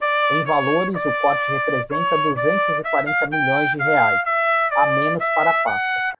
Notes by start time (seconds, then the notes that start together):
0.00 D5
0.45 C#5
0.94 D5
1.90 C#5
2.35 D5
2.83 E5
3.05 F5
3.31 G5
3.78 F5
4.25 E5
4.70 D5
5.19 E5
5.66 F#5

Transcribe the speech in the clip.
Em valores, o corte representa 240 milhões de reais a menos para a pasta.